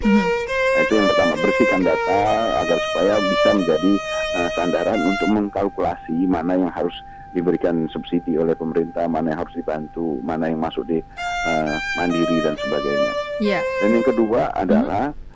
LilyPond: \new Staff \with { instrumentName = "violin" } { \time 4/4 \tempo 4 = 134 ais'4 c''4 d''4 c''4 | ais'4 dis''2 d''4 | dis''2. f''4 | g''1~ |
g''1~ | g''1~ | g''4 f''4 g''4 dis''4 | d''2 c''2 | }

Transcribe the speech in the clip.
Mm-hmm. Nah itu yang pertama bersihkan data agar supaya bisa menjadi uh, sandaran untuk mengkalkulasi mana yang harus diberikan subsidi oleh pemerintah, mana yang harus dibantu, mana yang masuk di uh, mandiri dan sebagainya. Yeah. Dan yang kedua adalah